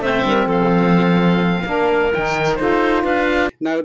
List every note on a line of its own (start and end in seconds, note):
0.00 0.23 A3
0.00 1.65 C4
0.00 0.24 C5
0.00 0.48 E5
0.24 0.46 G3
0.24 0.46 A#4
0.46 1.62 F3
0.46 1.62 A4
0.46 2.14 F5
1.65 2.11 A#3
1.65 2.11 D4
1.65 2.59 A#4
2.14 2.59 D#3
2.14 2.58 D#4
2.14 2.55 G5
2.55 3.04 D#4
2.55 3.49 F4
2.55 3.03 A4
2.55 3.02 C5
3.03 3.49 D4
3.03 3.49 B4
3.03 3.49 F5